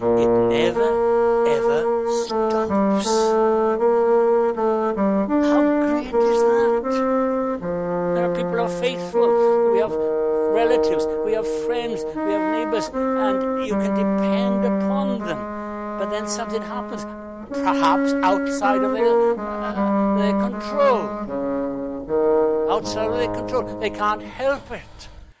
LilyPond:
\new Staff \with { instrumentName = "bassoon" } { \time 4/4 \tempo 4 = 79 ais,4 ais2 a8 g8 | a4 ais4 a8 g8 d'4 | ais4 c'4 f2 | ais4 dis2. |
dis'4 c'4 g2 | gis2. cis'4~ | cis'8 c'8 ais8 gis8 g4 gis4 | cis4 dis4 gis,2 | }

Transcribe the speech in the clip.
It never, ever stops. How great is that? There are people who are faithful. We have relatives, we have friends, we have neighbors, and you can depend upon them. But then something happens, perhaps outside of their, uh, their control. Outside of their control. They can't help it.